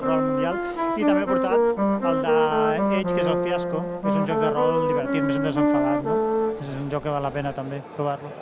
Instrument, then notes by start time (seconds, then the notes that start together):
bassoon
0.00 C4
0.49 F4
0.75 E4
0.99 D4
1.25 C4
1.48 A#3
1.76 G3
2.00 C4
2.25 A#3
2.49 A3
2.77 G3
3.02 F3
4.02 G3
4.28 A3
4.54 B3
5.02 C#4
5.54 D4
6.03 A3